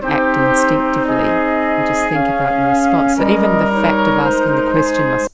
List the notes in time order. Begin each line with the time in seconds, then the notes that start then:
0.00 C4 D#4 G4 C5
1.05 G#4 D#5
2.12 C#4 F5
3.16 G3 A#4 D#5
3.70 D#4 C#5
4.23 G#3 C5
4.75 G#4